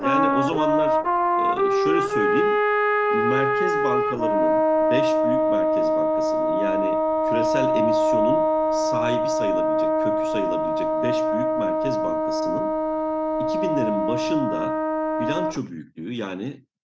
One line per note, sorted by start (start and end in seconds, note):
0.00 0.52 C#4
0.53 1.04 D#4
1.04 1.56 F4
1.56 2.07 G4
2.08 4.15 G#4
4.17 15.55 D#4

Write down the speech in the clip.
Yani o zamanlar e, şöyle söyleyeyim merkez bankalarının, beş büyük merkez bankasının yani küresel emisyonun sahibi sayılabilecek, kökü sayılabilecek beş büyük merkez bankasının 2000'lerin başında bilanço büyüklüğü yani